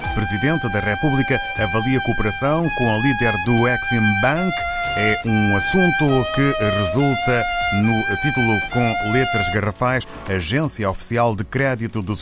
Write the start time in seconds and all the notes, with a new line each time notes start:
0.00 G5
2.63 G#5
3.46 G5
4.36 F5
5.26 G5
6.08 D#5
6.98 F5
7.82 G5
8.70 F5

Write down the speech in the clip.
Presidente da República avalia cooperação com a líder do Exim Bank. É um assunto que resulta no título com letras garrafais, Agência Oficial de Crédito dos